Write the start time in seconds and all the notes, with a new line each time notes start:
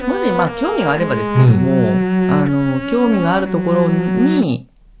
0.00 B3
0.47 A#3
0.98 G#3
1.48 F#3
2.47 C#4
3.45 F#3